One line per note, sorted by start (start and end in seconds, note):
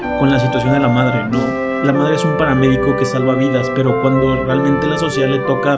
0.00 1.29 B3
0.00 1.28 D4
0.00 1.30 D5
0.00 0.65 G5
0.65 1.28 F5
1.29 1.92 C4
1.29 1.94 G4
1.29 2.55 C5
1.29 1.93 E5
1.92 2.55 F3
1.92 2.55 A4
1.92 3.19 D5
2.55 3.21 G3
2.55 3.82 G4
2.55 3.18 B4
3.18 3.52 C4
3.18 5.10 C5
3.18 3.83 E5
3.52 3.84 B3
3.85 4.15 A3
3.85 4.48 C4
3.85 4.14 F5
4.14 4.46 G3
4.14 4.46 E5
4.46 5.10 F3
4.46 5.12 A4
4.46 5.72 D5
5.10 5.72 G3
5.10 5.43 G4
5.10 5.72 B4
5.43 5.72 F4